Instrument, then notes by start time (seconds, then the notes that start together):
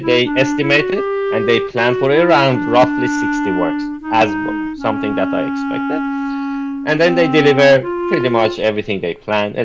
clarinet
0.00 E4
0.23 D4
0.60 E4
0.77 F#4
0.94 G4
1.73 F#4
2.08 E4
2.50 D4
4.00 D#4
4.76 C#4
7.01 C4
7.81 F4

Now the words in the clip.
they estimated and they plan for around roughly 60 works as mm. something that I expected. And then they deliver pretty much everything they plan, a